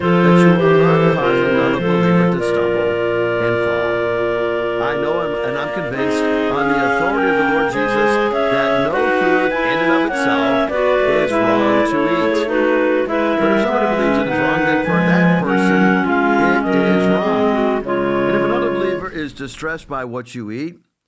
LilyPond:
<<
  \new Staff \with { instrumentName = "clarinet" } { \time 4/4 \tempo 4 = 101 c''1 | d''1~ | d''2 dis''4 f''4 | g''4 gis''4 e''4 fis''4 |
gis''4 fis''8 e''8 d''4 e''8 d''8 | cis''4 b'4 e''2 | fis''4 gis''4 fis''4 f''4 | dis''2 cis''2 | }
  \new Staff \with { instrumentName = "clarinet" } { \time 4/4 a'4 g'8 a'8 ais'4 a'4 | ais'1~ | ais'2 gis'2 | ais'4 c''4 cis''4 b'4~ |
b'4 cis''4 b'2 | a'8. gis'16 fis'4 b'8 ais'8 b'4~ | b'2 ais'4 f'4 | ais'4 gis'8 fis'8 f'2 | }
  \new Staff \with { instrumentName = "clarinet" } { \time 4/4 f'4 g'4 f'8 e'8 f'4~ | f'1~ | f'2 dis'4 cis'4~ | cis'4 gis'2 fis'4 |
e'4 cis'4 fis'4 e'4~ | e'4 dis'4 e'4 b8 cis'8 | dis'4 gis4 cis'2~ | cis'4 c'4 gis2 | }
  \new Staff \with { instrumentName = "cello" } { \time 4/4 f4 e4 c4 f4 | ais,1~ | ais,4 ais4 c'4 cis'4 | ais4 gis4 cis'4 dis'4 |
e'4 ais4 b8 a8 gis4 | a2 gis8 g8 gis4 | dis4 f4 fis4 gis4 | fis4 gis4 cis2 | }
>>